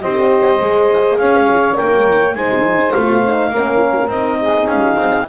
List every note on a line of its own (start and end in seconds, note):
0.00 0.60 C4
0.00 0.60 G4
0.00 1.18 C5
0.00 1.17 D#5
0.60 1.18 G#3
0.60 1.74 G#4
1.17 1.77 C#4
1.17 2.35 C#5
1.17 1.75 F5
1.74 2.34 A#3
1.74 2.32 A#4
1.74 2.34 G5
2.34 2.92 G#3
2.34 2.93 D#4
2.34 3.50 C5
2.34 2.91 G#5
2.91 3.49 A3
2.91 3.22 F4
2.91 4.07 F5
3.23 3.52 D#4
3.49 4.07 A#3
3.49 4.09 C#4
3.49 4.38 A#4
4.07 4.65 C4
4.07 5.24 D#4
4.07 4.67 D#5
4.39 5.24 G#4
4.66 4.95 C#4
4.66 5.24 F5
4.96 5.24 C4